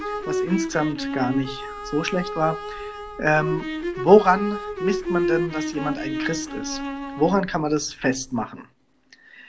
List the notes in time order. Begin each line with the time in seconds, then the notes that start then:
0.00 G#4
0.23 F#4
0.47 E4
0.72 D#4
0.96 C#4
1.43 G#4
3.35 F#4
3.59 D#4
3.82 F4
3.95 F#4
4.07 G#4
4.76 F#4
5.05 F4
5.49 D#4
5.74 C#4
5.97 D#4
6.48 C#4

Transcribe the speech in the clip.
was insgesamt gar nicht so schlecht war. Ähm, woran misst man denn, dass jemand ein Christ ist? Woran kann man das festmachen?